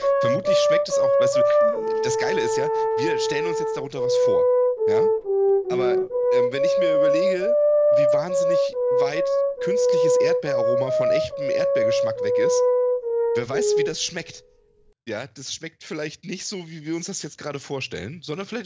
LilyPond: \new Staff \with { instrumentName = "horn" } { \time 4/4 \tempo 4 = 138 cis''4 d''4 cis''4 d''4 | a'1~ | a'4 b'2 a'4 | g'4 fis'4 b'4 cis''4~ |
cis''4 d''2 cis''4 | b'4 cis''4 b'2 | cis''4 dis''4 cis''2 | b'2 ais'4 gis'4 | }